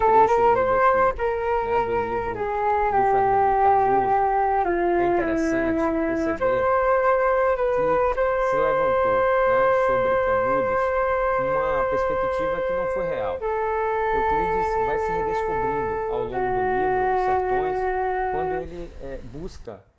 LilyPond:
\new Staff \with { instrumentName = "flute" } { \time 4/4 \tempo 4 = 103 a'8 ais'8 c''4 ais'2 | gis'4 g'2. | f'4 e'2 c''4~ | c''4 b'4 c''2~ |
c''1~ | c''2. a'4~ | a'1 | fis'1 | }